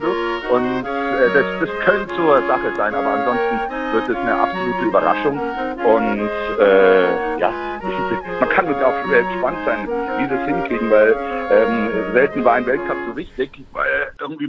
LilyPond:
<<
  \new Staff \with { instrumentName = "flute" } { \time 4/4 \tempo 4 = 146 cis''4 fis''4 f''4 dis''4~ | dis''4 cis''2 f''4 | g''4 gis''4 f''4 ais''4 | gis''4 fis''4 f''4 dis''4 |
f''4 fis''4 gis''4 ais''4 | gis''4 f''4 ais''4 gis''4 | fis''4 f''4 dis''4 f''4~ | f''4 dis''2 cis''4 | }
  \new Staff \with { instrumentName = "oboe" } { \time 4/4 ais'4. c''8 cis''2 | c''4 gis'2 cis''4~ | cis''4 dis''4 cis''2 | c''4 ais'4 gis'8 ais'8 c''4 |
cis''2 b'4 ais'4 | c''4 cis''2 c''4 | ais'4 gis'8 ais'8 c''4 cis''4~ | cis''2 c''4 gis'4 | }
  \new Staff \with { instrumentName = "clarinet" } { \time 4/4 f'4 fis'4 gis'4 ais'4 | gis'8 fis'8 f'2 gis'4 | ais'4 dis'4 f'4 fis'8 f'8 | dis'4 cis'8 dis'8 f'8 fis'8 gis'4~ |
gis'4 cis'8 dis'8 f'4 fis'4 | gis'8. fis'16 gis'4 fis'8 f'8 dis'4 | cis'8 dis'8 f'8 g'8 gis'2 | ais'2 gis'8. fis'16 f'4 | }
  \new Staff \with { instrumentName = "bassoon" } { \time 4/4 ais4 dis'4 cis'4 fis4 | gis4 cis2 cis'4 | ais4 c'4 cis'4 fis4 | gis4 ais8 c'8 cis'4 gis4 |
cis'8 b8 ais4 gis4 fis4 | f8 dis8 cis4 fis4 gis4 | ais8 c'8 cis'4 gis4 cis'8 c'8 | ais8 gis8 fis4 gis4 cis4 | }
>>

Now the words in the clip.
so. Und äh, das, das könnte zur Sache sein, aber ansonsten wird es eine absolute Überraschung. Und äh, ja, ich, man kann nur darauf gespannt sein, wie sie es hinkriegen, weil ähm, selten war ein Weltcup so wichtig, weil irgendwie